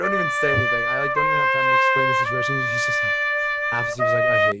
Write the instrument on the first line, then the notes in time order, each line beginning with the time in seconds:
trumpet
0.02 D5
1.15 C5
2.24 D5
3.98 D#5